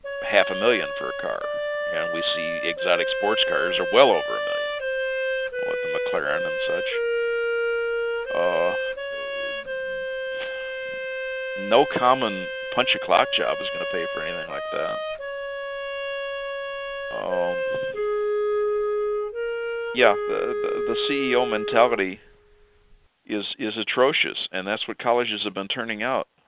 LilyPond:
\new Staff \with { instrumentName = "clarinet" } { \time 4/4 \tempo 4 = 87 cis''2 d''2 | c''2 d''4 c''4 | b'4 c''4 ais'2 | c''4 cis''4 c''2~ |
c''2. cis''4~ | cis''4 dis''4 cis''2~ | cis''4 c''4 gis'2 | ais'4 gis'2. | }